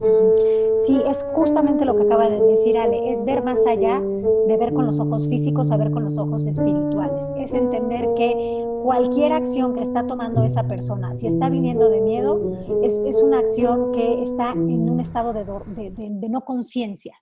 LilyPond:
\new Staff \with { instrumentName = "tuba" } { \time 4/4 \tempo 4 = 128 a2 cis'4 d'4 | gis4 a4 ais4 b8 a8 | g4 a4 d2~ | d2 d'4 cis'4 |
b4 ais2 b4~ | b2 b,2 | e4 a4 gis8 fis8 gis4 | a4 b2 e4 | }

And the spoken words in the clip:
Sí, es justamente lo que acaba de decir Ale, es ver más allá de ver con los ojos físicos a ver con los ojos espirituales. Es entender que cualquier acción que está tomando esa persona, si está viniendo de miedo, es, una acción que está en un estado de, de no conciencia.